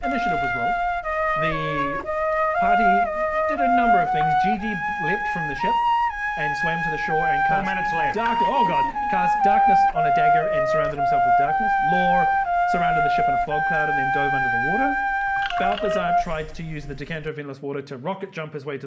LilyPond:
\new Staff \with { instrumentName = "flute" } { \time 4/4 \tempo 4 = 118 f''2 dis''4 cis''4 | dis''4 f''4 dis''4 f''4 | fis''4 gis''2 ais''4 | gis''2 g''4 gis''4 |
ais''4. gis''4 g''4 f''8~ | f''8 dis''4 f''4 g''4.~ | g''8 f''2 g''4.~ | g''2~ g''8 f''8 dis''8 f''8 | }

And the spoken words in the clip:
initiative was rolled. The party did a number of things. Gigi leapt from the ship and swam to the shore and cast minutes left. Dark, oh god, cast darkness on a dagger and surrounded himself with darkness. Lore surrounded the ship in a fog cloud and then dove under the water. Balthazar tried to use the decanter of endless water to rocket jump his way to